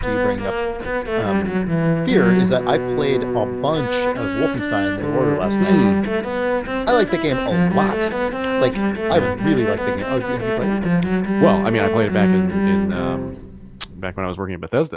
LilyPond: \new Staff \with { instrumentName = "cello" } { \time 4/4 \tempo 4 = 144 b4 ais4 b8 a8 g8 fis8 | e4 fis4 b,2~ | b,4 b4 cis'4 d'4 | d4 g4. a8 b4 |
c'8 d'8 e'8 c'8 f8 g8 a8 b8 | c'4 g8 a8 b8 g8 a8 b8 | c'8 b8 a8 g8 f8 fis8 g4 | a4 fis4 g4 c4 | }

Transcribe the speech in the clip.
to you bringing up um, fear is that I played a bunch of Wolfenstein: The New Order last night. Hmm. I like the game a lot. God, Like that's- I really like the game. Oh, do, have you played it? Well, I mean, I played it back in in um, back when I was working at Bethesda.